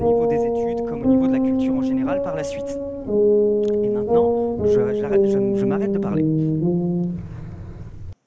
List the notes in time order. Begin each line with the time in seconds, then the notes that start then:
0.00 A#3
1.03 C4
2.04 C#4
3.06 G#3
4.07 A#3
4.58 G#3
5.08 G3
6.10 D#3
6.61 F3